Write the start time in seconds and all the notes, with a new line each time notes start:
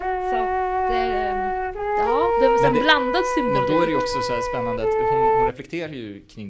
0.00 F#4
1.74 G#4
2.06 A#4
2.72 B4
4.81 A4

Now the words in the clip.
Så att det, ja, det är en det- blandad symbolik. Men då är det ju också så här spännande att hon, hon reflekterar ju kring